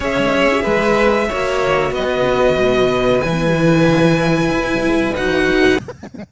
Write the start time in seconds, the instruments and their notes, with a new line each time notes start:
0.00 cello C#4, viola G#4, violin C#5 E5
0.62 cello G#3, violin B4
1.28 cello A#3, viola F#4, violin C#5
1.90 cello B3, violin B4 D#5
2.56 cello B2
3.21 cello E3, viola E4, violin G#5
4.50 cello E4
5.16 cello D#4, viola F#4, violin F#5